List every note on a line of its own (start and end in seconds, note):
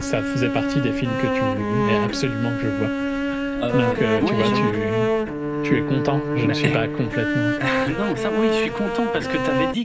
0.00 1.04 C#4
1.04 1.56 C4
1.56 2.09 G#3
2.11 3.69 C#4
3.69 3.95 B3
3.96 4.21 A3
4.21 4.74 G#3
4.74 5.26 A3
5.29 7.11 D3
7.11 7.61 D4
7.61 7.87 C4
7.90 8.16 A#3
8.16 8.68 A3
8.68 9.21 A#3
9.23 9.74 C4